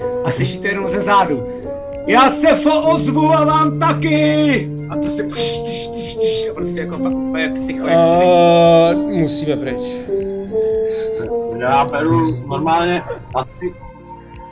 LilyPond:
\new Staff \with { instrumentName = "tuba" } { \time 4/4 \tempo 4 = 149 b4 fis4 b2 | cis'4 d'2 d4~ | d1~ | d16 d'4 ais2 a8.~ |
a16 f4 c'2~ c'8.~ | c'4 cis'4 d'2 | b4 g4 a2 | ais4 b4 b,4 fis4 | }